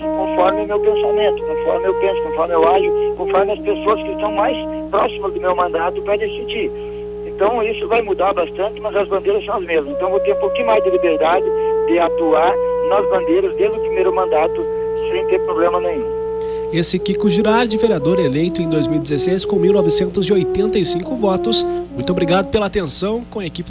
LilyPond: \new Staff \with { instrumentName = "horn" } { \time 4/4 \tempo 4 = 85 dis'4 gis'4 ais'4. gis'8~ | gis'8 g'8 dis'2 gis'4~ | gis'1~ | gis'2 cis''2 |
a'4 b'2 a'4~ | a'1 | gis'4 a'8 b'8 e'4 fis'8 gis'8~ | gis'8 fis'4 f'16 dis'16 f'4 cis'4 | }